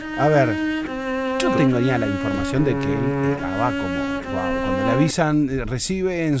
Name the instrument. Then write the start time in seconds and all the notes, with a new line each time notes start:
cello
0.00 D#4
0.86 C4
1.70 C#4
2.57 C#3
3.38 C#4
4.23 C4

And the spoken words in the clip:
a ver, yo tenía la información de que él estaba como, wow, cuando le avisan, recibe en